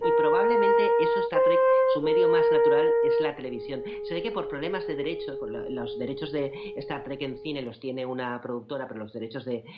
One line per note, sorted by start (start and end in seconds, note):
0.01 1.32 A#4
1.32 1.98 C5
2.02 3.33 A#4
3.33 7.67 G#4